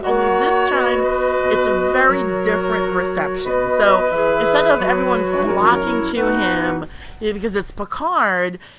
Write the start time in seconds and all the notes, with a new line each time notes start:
0.00 A#3 F#4 C#5 F#5
0.69 B3 D#5
1.02 B4
1.40 B2
2.05 F#3 A#4 C#5
3.43 B3 B4 D#5
4.10 E3 G#4 E5
4.78 F#3 F#4 C#5
5.46 F#2 A#4
5.80 E4
6.13 B2 D#4 F#4 B4